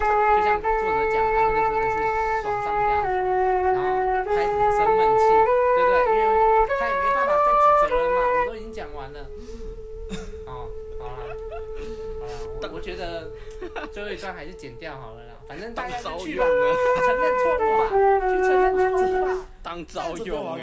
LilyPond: \new Staff \with { instrumentName = "flute" } { \time 4/4 \tempo 4 = 99 gis'4 a'2. | gis'4 fis'2 gis'4 | a'4 b'4 a'4 cis''4 | d''4 b'4 a'2~ |
a'1~ | a'1~ | a'2. b'4~ | b'4 a'8 g'8 fis'2 | }